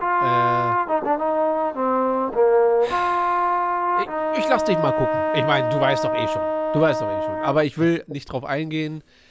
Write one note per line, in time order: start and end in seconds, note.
0.00 0.87 F4
0.87 1.02 D#4
1.04 1.18 D4
1.18 1.74 D#4
1.74 2.32 C4
2.34 2.90 A#3
2.90 4.06 F4
4.06 7.56 D#4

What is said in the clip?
Äh. Ich, ich lass dich mal gucken. Ich meine, du weißt doch eh schon. Du weißt doch eh schon. Aber ich will nicht drauf eingehen.